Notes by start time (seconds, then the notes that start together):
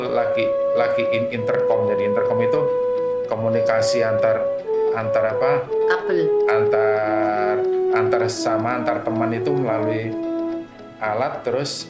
0.00 C#5
1.34 B4
3.35 C#5
4.64 A4
5.01 C#5
5.30 B4
5.67 A4
5.99 G#4
7.02 E4
7.34 F#4
8.33 E4
8.68 D#4
9.03 E4
9.34 F#4
9.66 D#4
10.00 E4